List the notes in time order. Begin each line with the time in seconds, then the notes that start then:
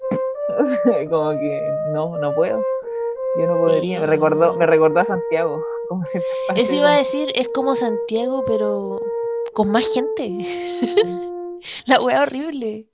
0.00 C5
0.35 D5
1.06 D#5
2.12 D5
2.47 C5
2.83 A#4
3.15 C5
3.87 A#4
6.01 C5
7.40 A#4
8.13 C5
8.81 A#4
9.53 A4
10.23 F4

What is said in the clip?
O sea, como que no, no puedo. Yo no podría. Me recordó, me recordó a Santiago, como partes Eso iba a de- decir, es como Santiago, pero con más gente. La wea horrible.